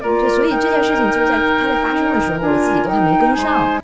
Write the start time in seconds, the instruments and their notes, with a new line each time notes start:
0.00 bassoon A#3, clarinet F4, oboe A#4, flute D5
0.46 bassoon D#3, clarinet D#4, flute G5
1.92 bassoon D#4
2.40 bassoon D4, clarinet F4, flute G#5
2.86 bassoon D#4, clarinet D#4, flute G5
3.33 bassoon G#3, oboe C5, flute G#5